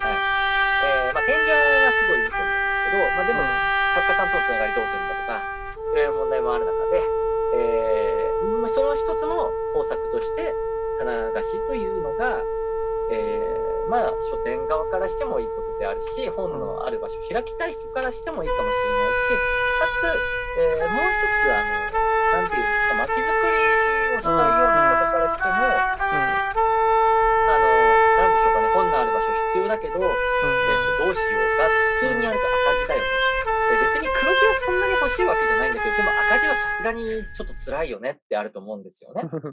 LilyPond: \new Staff \with { instrumentName = "oboe" } { \time 4/4 \tempo 4 = 52 g'4 a'4 g'2~ | g'4 a'2.~ | a'1~ | a'1 |
b'2 gis'4 a'8 gis'8 | a'4 e'4 fis'8 g'8 a'4~ | a'2 b'4 a'4 | b'8 c''8 a'8 c''8 b'8 a'8 gis'4 | }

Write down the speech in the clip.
えーまあ、展示はすごいいいと思いますけど、まあ、でも、うん。作家さんとのつながりどうするんだとか、いろいろ問題もある中で、えーまあその一つの方策として、棚貸しというのが、えーまあ、書店側からしてもいいことであるし、本のある場所を開きたい人からしてもいいかもしれないし、かつ、えーもう一つ、あの、なんていうんですか、街づくりをしたいような方からしても、うん、あの、なんでしょうかね、本のある場所必要だけど、うん。えっと、どうしようかって、普通にやると赤字だよね。え別に黒字はそんなに欲しいわけじゃないんだけど、でも赤字はさすがにちょっと辛いよねってあると思うんですよね。